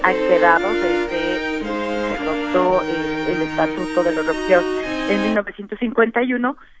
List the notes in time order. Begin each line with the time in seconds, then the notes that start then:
0.00 C4 D#4 A4 C5
0.55 D4 F4 A#4 F5
1.08 D#4 G5
1.60 G#3 C5 F5
2.17 A#3 D4 A#4
2.69 D#3 D#4 G5
3.76 D#4 A#5
4.31 F#4 D#5
4.82 C4 D#4 G#5